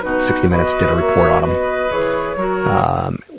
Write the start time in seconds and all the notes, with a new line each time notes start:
0.00 B2 D#4 F#4 B4
0.50 B3 F#4 B4 D#5
0.95 A#3 C#5 E5
1.42 B3 B4 D#5
1.89 E3 G#4 C#5
2.36 F#3 F#4 A#4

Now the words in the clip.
60 Minutes did a report on them. Um,